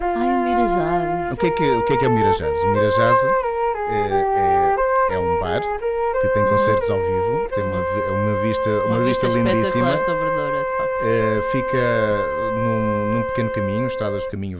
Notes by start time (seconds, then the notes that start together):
0.00 F4
1.37 A#4
2.03 A4
2.41 A#4
2.75 C5
3.42 A#4
3.73 G#4
4.09 G4
4.77 C5
5.09 A#4
5.44 G#4
5.80 A#4
6.13 C5
6.80 A#4
7.50 C5